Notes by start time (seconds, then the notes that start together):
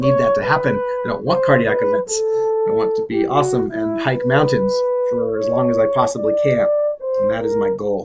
0.00 C#5
0.41 B4
1.26 C5
1.65 B4
2.07 A4
3.10 G4
3.28 F#4
3.69 E4
4.11 B4
5.33 C#5
6.15 D5
7.00 C5
7.38 A#4